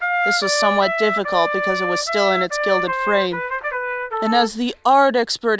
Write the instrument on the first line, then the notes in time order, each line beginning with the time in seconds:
trumpet
0.00 F5
0.41 D5
0.81 E5
1.24 D5
2.06 E5
2.50 D5
2.87 C5
3.31 B4
3.50 C5
3.63 D5
3.71 B4
4.11 A4